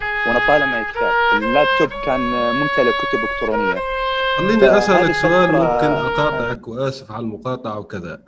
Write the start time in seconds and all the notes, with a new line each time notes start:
0.00 G#4
0.94 A#4
1.40 C5
1.90 C#5
3.51 A#4
3.75 C5
4.70 G#4
5.61 A#4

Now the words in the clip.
وأنا طالع معي كتاب. اللابتوب كان ممتلئ كتب إلكترونية. خليني أسألك سؤال ممكن أقاطعك وأسف على المقاطعة وكذا.